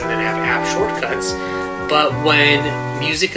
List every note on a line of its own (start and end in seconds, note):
0.00 1.05 E3
0.00 0.50 E4
0.00 1.04 G4
0.00 1.05 B4
0.50 1.02 D4
1.04 2.09 F#3
1.04 2.10 C#4
1.04 3.14 F#4
1.04 2.09 A#4
2.09 3.14 B2
2.09 3.15 D4
2.09 3.14 B4